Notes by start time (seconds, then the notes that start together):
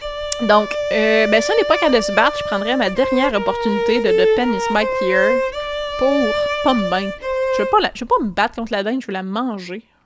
0.00 D5
2.95 C5
3.33 A#4
4.05 A4
4.41 A#4
4.78 C5
5.52 D5
7.21 C5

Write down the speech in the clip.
Donc, euh, ben, si on n'est pas capable de se battre, je prendrais ma dernière opportunité de The Pen is Mightier pour pas me battre. Je veux pas, la... veux pas me battre contre la dinde, je veux la manger.